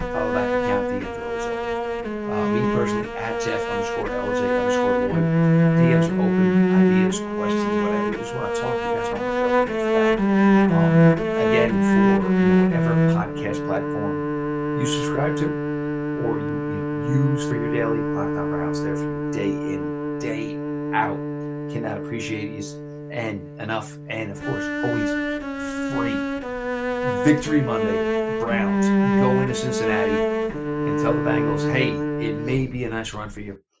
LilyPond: \new Staff \with { instrumentName = "cello" } { \time 4/4 \tempo 4 = 59 b4 ais4 gis4 ais4 | b4 e4 fis4 gis4 | ais4 b8 a8 g8 e8 a8 g8 | fis8 e8 d2.~ |
d1~ | d1 | d'4 cis'4 b4 a4 | g4 a4 d2 | }